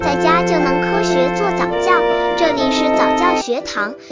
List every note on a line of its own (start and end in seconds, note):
0.00 1.70 F3
0.00 2.55 F4
0.00 1.71 A4
0.00 1.69 C5
1.69 2.56 A#3
1.69 2.57 A#4
1.69 2.55 D5
2.57 3.41 C4
2.57 3.41 D#4
2.57 3.41 A4
2.57 3.41 D#5